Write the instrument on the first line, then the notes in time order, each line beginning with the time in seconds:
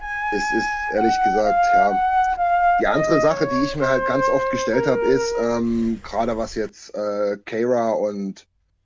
flute
0.00 G#5
0.94 F#5
1.43 F5
1.88 F#5
2.36 F5
2.84 D#5
3.29 C#5
3.79 C5
4.71 A#4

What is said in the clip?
Es ist ehrlich gesagt, ja. Die andere Sache, die ich mir halt ganz oft gestellt habe, ist, ähm, gerade was jetzt äh, Kara und